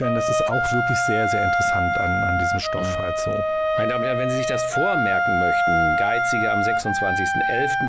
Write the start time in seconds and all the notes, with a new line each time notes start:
0.00 D#5
0.50 F5
2.61 D#5
4.71 F5
6.83 G5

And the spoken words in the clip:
werden, das ist auch wirklich sehr, sehr interessant an, an diesem Stoff mhm. halt so. Meine Damen und Herren, wenn Sie sich das vormerken möchten, Geizige am 26.11.